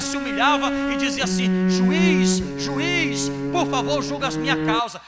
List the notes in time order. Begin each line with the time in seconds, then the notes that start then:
0.00 C#4
1.22 F#3
2.43 C#3
4.20 D#3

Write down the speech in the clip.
se humilhava e dizia assim: Juiz, juiz, por favor, julga a minha causa.